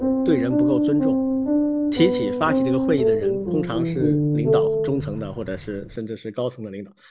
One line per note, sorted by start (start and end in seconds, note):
0.00 0.50 C4
0.50 0.99 D4
0.99 1.45 C4
1.45 1.95 D4
1.96 2.45 B3
2.47 2.97 C4
2.98 3.21 A3
3.21 3.46 G3
3.46 3.70 F3
3.70 3.95 E3
3.98 4.44 D3
4.44 4.94 A3